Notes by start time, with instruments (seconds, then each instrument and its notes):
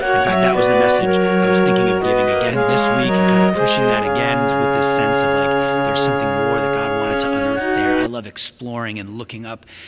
0.00 cello A#3, saxophone F#4, clarinet C#5 F#5
0.27 cello F#3, clarinet E5
0.53 cello B3, clarinet B4 D5
1.00 cello F#3, clarinet A#4 C#5
2.00 cello B3, clarinet B4 D#5
2.29 cello A#3
2.51 cello G#3, saxophone G#4, clarinet C#5 F5
3.03 cello F#3, saxophone A#4, clarinet D#5
3.53 cello G#3, saxophone G#4, clarinet C5
4.03 cello C#3, clarinet C#5 F5
7.09 cello C#4
7.54 cello D#4, saxophone F#4, clarinet F#5
7.84 clarinet B4